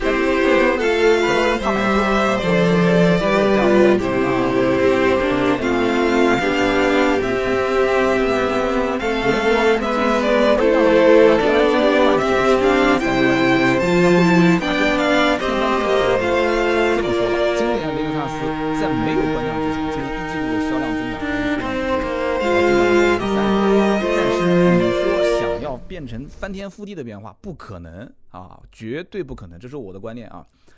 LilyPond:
<<
  \new Staff \with { instrumentName = "violin" } { \time 4/4 \tempo 4 = 75 c''4 f''4 e''4 d''4~ | d''4 c''2 f''4~ | f''4 e''2~ e''16 f''8.~ | f''16 e''8 d''8 c''4 d''4 e''8 f''16~ |
f''16 g''4 a''4 g''8 f''8 dis''8.~ | dis''16 f''4 d''4 g''4.~ g''16~ | g''1 | f''4 dis''2 d''4 | }
  \new Staff \with { instrumentName = "violin" } { \time 4/4 g'4 a'8 b'8 c''2 | b'4 g'2 f'4 | g'2.~ g'16 a'8.~ | a'16 b'4 a'4. g'4~ g'16~ |
g'16 c''2 d''4 c''8.~ | c''4~ c''16 ais'2~ ais'8.~ | ais'2. c''4~ | c''4 ais'4 c''4. ais'8 | }
  \new Staff \with { instrumentName = "viola" } { \time 4/4 e'4 f'4 g'4 a'4 | g'8 f'8 e'4. d'8 c'4 | d'4 c'2.~ | c'16 b4 e'4 d'4 c'8 d'16~ |
d'16 e'4 f'8 e'8 d'4 g'8.~ | g'16 f'2 dis'4.~ dis'16~ | dis'1 | f'4 g'4 f'2 | }
  \new Staff \with { instrumentName = "cello" } { \time 4/4 c'8 b8 a4 g4 f4 | g4 c4 c'8 ais8 a4 | b4 c'4~ c'16 b4 a8.~ | a16 gis4 a4 b4 c'8.~ |
c'16 c4 f4 b4 c'8 ais16~ | ais16 a4 ais4 dis4.~ dis16~ | dis4 dis'4. d'8 c'8 ais8 | gis4 g4 a8 f8 ais4 | }
>>